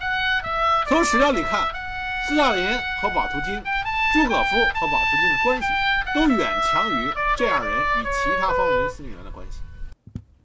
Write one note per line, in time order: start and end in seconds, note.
0.00 0.43 F#5
0.43 0.86 E5
0.86 1.30 D5
1.33 1.73 E5
1.73 3.60 F#5
3.65 3.84 G5
3.84 4.29 A5
4.29 4.73 G5
4.74 5.60 A5
5.60 6.05 G5
6.06 6.28 F#5
6.28 7.15 E5
7.15 7.37 D5
7.38 7.60 C#5
7.61 8.04 D5
8.04 8.47 C#5
8.47 8.91 B4